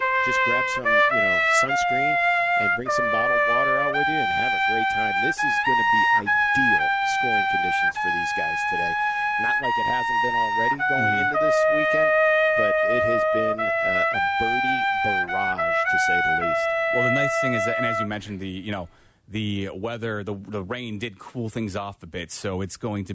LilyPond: \new Staff \with { instrumentName = "trumpet" } { \time 4/4 \tempo 4 = 106 c''4. d''8 e''4 f''4~ | f''4 d''2 g''4~ | g''4. gis''8 ais''4 gis''4 | g''2 gis''2~ |
gis''4 ais''2 fis''4 | dis''1 | e''4 g''2 fis''8 e''8 | fis''4 e''2. | }